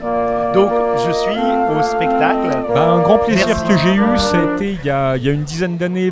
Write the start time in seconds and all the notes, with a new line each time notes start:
0.00 A#2 A#3 F4 D5
0.68 A#3
1.01 D#5
1.33 A3 C4 F5
1.65 A#3
2.01 C4
2.31 D#5
2.62 A#3 D5
3.29 F3 A3 C5
3.64 D#4
3.95 G3 A#3 D4 A#4
4.30 F3 D4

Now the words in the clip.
Donc je suis au spectacle. Bah, un grand plaisir Merci. que j'ai eu, ça a été il y a, il y a une dizaine d'années